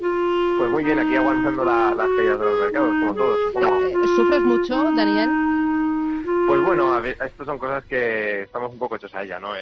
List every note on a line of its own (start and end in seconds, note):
0.00 0.78 F4
0.79 1.57 D#4
1.58 1.96 F4
1.96 2.35 F#4
2.38 2.71 G#4
2.71 3.10 D#4
3.13 3.52 G#4
3.52 3.90 F#4
3.90 4.68 F4
4.68 6.23 D#4
6.23 7.01 F4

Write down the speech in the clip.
Pues muy bien, aquí aguantando las caídas de los mercados, como todos, supongo. Eh, ¿Sufres mucho, Daniel? Pues bueno, a ver, estas son cosas que estamos un poco hechos a ella, ¿no?